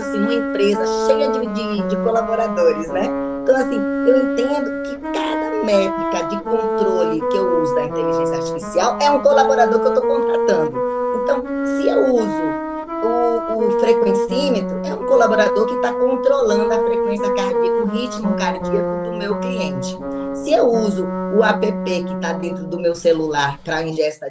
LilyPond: \new Staff \with { instrumentName = "bassoon" } { \time 4/4 \tempo 4 = 84 cis'4 a4 gis8 fis8 gis4 | cis4 cis'2 dis'4 | e'4 a4 b4 e4 | gis4 a4 ais4 b4 |
cis'4 dis'4 e'4 ais4 | fis4 b2 ais4 | b8 ais8 gis8 fis8 f4 fis4 | cis4 fis2. | }